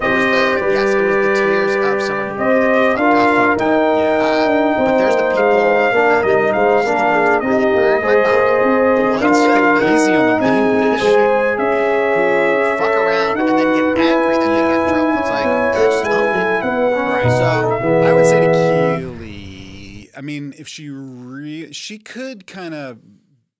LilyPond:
<<
  \new Staff \with { instrumentName = "trumpet" } { \time 4/4 \tempo 4 = 101 dis''4 d''2. | dis''4 f''4 g''2~ | g''4 f''4. dis''8 f''4~ | f''8 dis''2. f''8~ |
f''8 fis''4 gis''2 e''8~ | e''2~ e''8 fis''4 gis''8~ | gis''2~ gis''8 fis''8 gis''4 | fis''4.~ fis''16 e''2~ e''16 | }
  \new Staff \with { instrumentName = "horn" } { \time 4/4 c''4 b'2. | c''4 ais'2. | c''2 ais'4 c''8 ais'8 | gis'8 g'4 c''2 ais'8~ |
ais'4. gis'4 c''4 cis''8~ | cis''2~ cis''8 b'4.~ | b'4. cis''4. b'8 a'8 | b'4. a'8 gis'2 | }
  \new Staff \with { instrumentName = "trombone" } { \time 4/4 g'1~ | g'4 f'4 dis'2~ | dis'2 d'8 dis'4 d'8~ | d'8 dis'4 gis'2 f'8~ |
f'8 dis'2 gis'4.~ | gis'4. a'4 fis'4 e'8~ | e'1~ | e'8 cis'8 dis'4 b2 | }
  \new Staff \with { instrumentName = "tuba" } { \time 4/4 c'4 g2. | c'4 d'4 dis'4. d'8 | c'8 ais8 gis4 ais8 g8 gis8 ais8~ | ais8 c'8 ais8 gis8 ais8 c'4 d'8~ |
d'8 dis'4 c'4 gis4 cis'8~ | cis'2~ cis'8 dis'4 e'8~ | e'4 dis'8 cis'8 b8 a8 gis8 fis8 | b4 b,4 e2 | }
>>